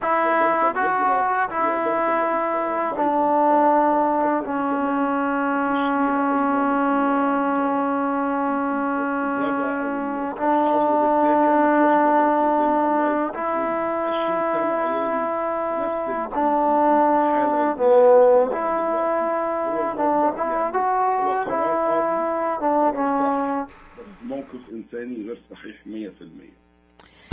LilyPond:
\new Staff \with { instrumentName = "trombone" } { \time 4/4 \tempo 4 = 81 e'4 fis'4 e'2 | d'2 cis'2~ | cis'1~ | cis'2 d'2~ |
d'2 e'2~ | e'2 d'2 | b4 e'2 d'8 e'8 | fis'4 e'4. d'8 cis'4 | }